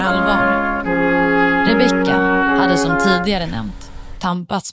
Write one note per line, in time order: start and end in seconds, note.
0.00 0.84 C#3
0.00 0.83 G#3
0.00 0.83 F4
0.00 0.81 C#5
0.83 1.64 F3
0.83 3.27 C#4
0.83 2.05 G#4
0.83 1.67 G#4
1.64 2.45 F#3
1.64 2.46 A#4
2.06 2.87 F#4
2.46 3.27 C#3
2.46 3.27 G#4
2.87 3.27 F4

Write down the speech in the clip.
allvar. Rebecka hade som tidigare nämnt tampats